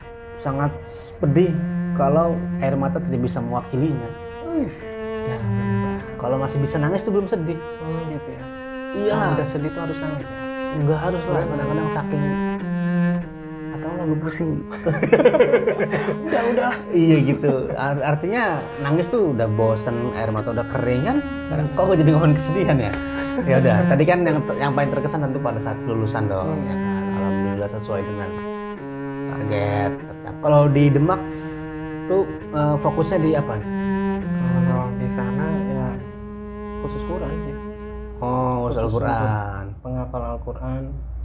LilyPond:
\new Staff \with { instrumentName = "cello" } { \time 4/4 \tempo 4 = 50 ais4 f2 ais4 | a8 g8 a4 ais4 c'4 | cis'8 c'8 ais8 gis8 g8 f8 dis4 | gis2. ais4 |
gis4 cis'4 c'4 cis'8 f8 | gis4 cis4 g4 gis4 | cis4 dis2 gis4 | g8 f8 g4 gis2 | }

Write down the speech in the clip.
sangat pedih kalau air mata tidak bisa mewakilinya. Dalam banget. Kalau masih bisa nangis tuh belum sedih. Oh gitu ya iyalah. Udah sedih tuh harus nangis ya? Nggak harus lah. Kadang-kadang saking nggak tahu lah gue pusing. Udah udah iya gitu. Ar- artinya nangis tuh udah bosen air mata udah kering kan? Kadang- kok gue jadi ngomongin kesedihan ya? Ya udah tadi kan yang yang paling terkesan tentu pada saat kelulusan dong ya kan? Alhamdulillah sesuai dengan target tercapai. Kalau di Demak tuh eh, fokusnya di apa nih? Kalau di sana ya khusus Quran sih oh Khusus Al-Quran penghafal Al-Quran